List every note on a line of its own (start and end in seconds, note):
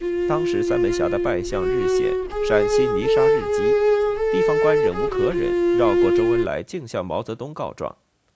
0.01 1.50 F4
1.50 2.26 F#4
2.30 3.03 G#4
3.03 3.40 A4
3.40 4.16 G#4
4.16 4.92 A4
4.93 5.11 G#4
5.11 5.30 F#4
5.32 6.46 F4